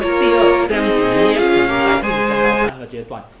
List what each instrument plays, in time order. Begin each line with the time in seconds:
0.00 cello A#3, viola F4, violin A#4 C#5
0.68 cello C4, viola D#4, violin G#4 D#5
1.37 cello C#4, viola F4, violin F5
1.67 viola G4, violin A#4
2.01 cello G#3, viola G#4, violin C5 G#5